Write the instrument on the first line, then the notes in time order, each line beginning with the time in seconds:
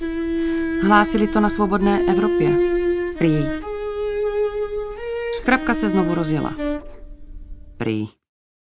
viola
0.00 E4
1.79 F4
3.15 D#4
3.61 G#4
4.97 A#4
5.43 D#4
6.57 D4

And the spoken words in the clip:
Hlásili to na svobodné Evropě. Prý. Škrabka se znovu rozjela. Prý.